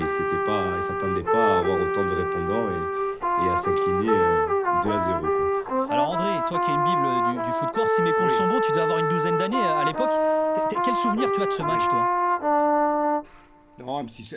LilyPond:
\new Staff \with { instrumentName = "trombone" } { \time 4/4 \tempo 4 = 145 g'2. a'4 | g'2.~ g'8. f'16~ | f'8. g'4 a'4 g'8 f'8 e'16~ | e'8. g'4 c'8 d'8 e'4 f'16~ |
f'4.~ f'16 e'4 a'4~ a'16~ | a'2. f'4 | dis'2 f'4 g'4 | f'2 d'2 | }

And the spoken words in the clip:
ils ne s'attendaient pas à avoir autant de répondants et, et à s'incliner 2 euh, à 0. Quoi. Alors André, toi qui es une bible du, du foot corse, si mes comptes sont bons, tu dois avoir une douzaine d'années euh, à l'époque. Quel souvenir tu as de ce match, toi? Non, un, petit,